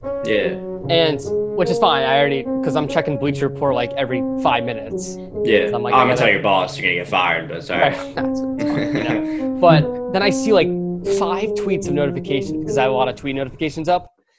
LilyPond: \new Staff \with { instrumentName = "tuba" } { \time 4/4 \tempo 4 = 147 cis'4 fis4 cis4 gis4 | ais2 c'4 cis'4 | cis4 cis'4 c'4 cis'4 | fis4 gis2 cis4~ |
cis2. cis'4 | c'4 d'4 dis'4 c'4 | b4 c'4 f4 g4 | gis8 g8 f4 g8 dis8 gis4 | }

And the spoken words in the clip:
Yeah, And which is fine. I already because I'm checking Bleacher Report like every five minutes. yeah. So I'm like, oh, I'm gonna tell your boss you're gonna get fired, but sorry. right. That's it's fine, you know? But then I see like five tweets of notifications because I have a lot of tweet notifications up